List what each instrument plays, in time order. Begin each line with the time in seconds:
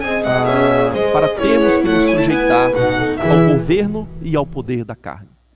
0.00 double bass C4, viola G#4, horn D#5, violin G#5
0.23 double bass G#3, violin F#5
0.45 double bass C#4, horn C#5, violin E5
0.91 double bass G#3, horn C5, violin D#5
1.37 double bass C#4, viola E4, horn G#4, violin C#5
1.61 double bass B3
1.83 double bass A3, horn C#5, violin F#5
2.07 violin G#5
2.17 violin A5
2.28 double bass B3, horn B4, violin G#5
2.75 double bass B2, viola D#4, violin F#5
2.97 horn A4
3.16 viola E4, horn G#4, violin E5
3.23 double bass E3